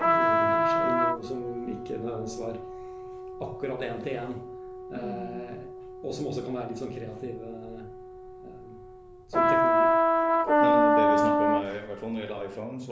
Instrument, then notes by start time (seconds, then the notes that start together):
trombone
0.00 E4
1.15 F#4
9.34 E4
10.47 D4